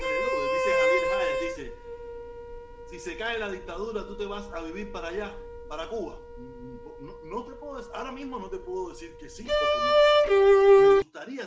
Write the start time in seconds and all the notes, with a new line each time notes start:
0.00 C5
1.55 A#4
9.48 D5
10.27 G4